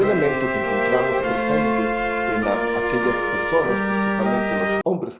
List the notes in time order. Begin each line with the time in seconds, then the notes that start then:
0.00 C4 G4 C5 E5
0.62 A#3
1.22 A3 F4 F5
2.42 A#3 A#4 D5
3.03 G#3
3.65 G3 G4
4.24 D#5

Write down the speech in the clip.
elemento que encontramos presente en la, aquellas personas, principalmente los hombres